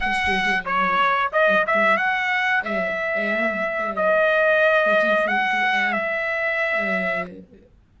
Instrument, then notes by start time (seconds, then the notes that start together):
trumpet
0.00 F#5
0.65 C#5
1.32 D#5
1.66 E5
1.97 F#5
2.64 E5
3.96 D#5
5.27 F#5
5.93 E5